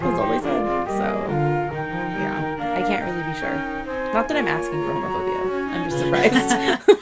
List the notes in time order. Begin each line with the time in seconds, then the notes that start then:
0.00 F3 F4 G#4 C5
0.20 D#4 G4
0.42 A#3 D4 F4 D5
0.64 G#3 C4
0.85 G3 A#3 G4 D#5
1.06 G#4
1.27 D3 F4 A#4 F5
1.70 D#3 D#4 G5
1.91 F3
2.12 G3
2.37 D#3
2.56 A#3 D4 F5
2.98 D#4 G5
3.41 C#4
3.85 C4 C5 G#5
4.28 A#3 F4 C#5
4.71 A#5
4.81 G#3
5.03 F#3 F#4
5.47 C#4 G#5
5.66 D#4
5.87 C#3 F4 B4
6.11 F#5
6.31 F#3 C#4 A4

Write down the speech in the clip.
That's all they said. So, Yeah. I can't really be sure. Not that I'm asking for homophobia. I'm just surprised.